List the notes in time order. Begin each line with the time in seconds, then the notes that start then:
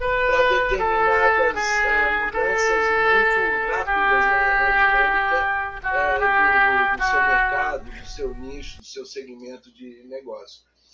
0.00 B4
0.78 A4
1.54 G#4
2.33 A4
3.85 G4
5.83 F#4
6.19 G4
6.98 F#4